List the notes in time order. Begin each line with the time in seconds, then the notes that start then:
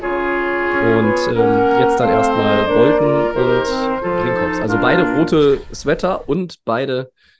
0.00 C#3 F4 G#4 C#5
0.68 C#4
1.00 B3
1.31 A#3 C#4 A#4 F#5
1.99 A3 C4 C5 F5
2.34 D#5
2.66 A#3 D4 D5
3.00 F4 A#4
3.33 D#3 G4 C5
3.66 C4
4.01 F3 F4 A4
4.33 D#4
4.65 A#2 D4 F4 A#4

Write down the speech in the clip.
Und ähm, jetzt dann erstmal Bolton und Brinkhoffs. Also beide rote Sweater und beide